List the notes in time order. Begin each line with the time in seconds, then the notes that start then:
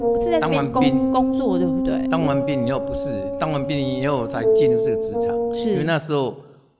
0.00 A#3
0.74 C4
2.22 C#4
4.40 A3
5.12 A#3